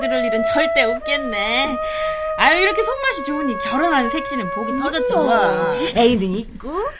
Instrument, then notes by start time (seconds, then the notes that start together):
flute
0.00 E5
1.00 D#5
2.96 C#5
4.95 B4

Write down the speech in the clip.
들을 일은 절대 없겠네 아유 이렇게 손맛이 좋으니 결혼하는 색시는 복이 터졌지 뭐 애인은 있고.